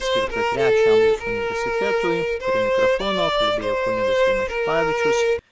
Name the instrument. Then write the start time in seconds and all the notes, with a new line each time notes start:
violin
0.00 C5
0.29 A#4
0.57 A4
1.19 A#4
2.39 C5
2.99 D5
3.61 C5
4.48 A#4